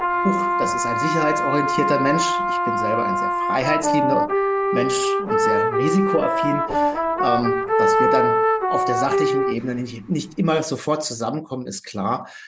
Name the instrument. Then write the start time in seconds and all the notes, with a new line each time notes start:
trombone
0.00 F4
3.60 E4
3.82 D4
4.28 G4
5.29 A4
5.72 G4
6.21 E4
6.72 D4
6.94 E4
7.17 F#4
7.43 G4
7.68 A4
8.61 F#4
9.09 G4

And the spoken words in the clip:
huch, das ist ein sicherheitsorientierter Mensch. Ich bin selber ein sehr freiheitsliebender Mensch und sehr risikoaffin, ähm, dass wir dann auf der sachlichen Ebene nicht, nicht immer sofort zusammenkommen, ist klar.